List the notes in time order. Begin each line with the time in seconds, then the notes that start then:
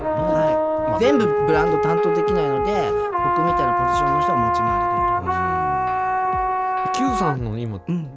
0.00 D#4
1.03 G#4
3.11 F4
5.25 F#4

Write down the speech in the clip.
方の、はい、まあ全部ブランド担当できないので僕みたいなポジションの人は持ち回りでやるうん Q さんの今うん。